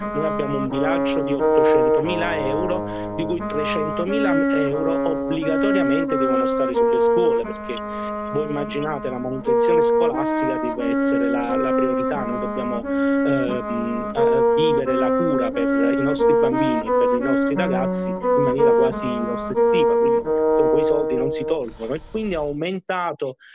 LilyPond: \new Staff \with { instrumentName = "bassoon" } { \time 4/4 \tempo 4 = 89 gis4 cis4 dis4 gis,4~ | gis,4 gis4 cis'4 cis4 | cis'4 c'4 ais4 gis4~ | gis2 ais4 dis'4 |
cis'4 c'4 gis4 cis'4 | gis4 ais4 c'4 cis'4 | ais8 dis'8 b8 cis'8 fis4 b8 ais8 | gis4 ais4 dis2 | }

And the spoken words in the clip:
Noi abbiamo un bilancio di 800.000 euro, di cui 300.000 euro obbligatoriamente devono stare sulle scuole, perché voi immaginate la manutenzione scolastica deve essere la, la priorità, noi dobbiamo eh, vivere la cura per i nostri bambini e per i nostri ragazzi in maniera quasi ossessiva, quindi insomma, quei soldi non si tolgono. E quindi ho aumentato